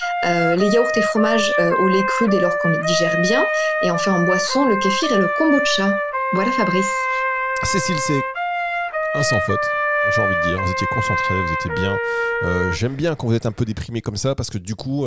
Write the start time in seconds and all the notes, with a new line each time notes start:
0.00 F5
0.59 D#5
1.16 D5
1.70 C5
2.27 D5
2.82 D#5
3.92 D5
4.49 C5
5.02 D5
6.12 C5
8.34 F5
8.92 D#5
9.47 D5
10.57 C5
11.69 A#4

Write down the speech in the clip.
les yaourts et fromages au lait cru dès lors qu'on les digère bien, et enfin en boisson, le kéfir et le kombucha. Voilà Fabrice. Cécile, c'est un sans faute j'ai envie de dire. Vous étiez concentré, vous étiez bien. Euh, j'aime bien quand vous êtes un peu déprimé comme ça, parce que du coup,